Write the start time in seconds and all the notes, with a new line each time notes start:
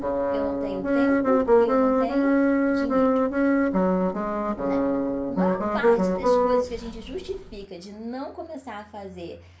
0.00 C#3
0.82 C#4
1.23 C4
1.46 A#3
1.67 C4
2.07 C#4
2.88 C4
3.30 C#4
3.73 F#3
4.13 G#3
4.56 C#3
5.35 F#3
5.59 G#3
5.81 A#3
5.97 F#3
6.21 B3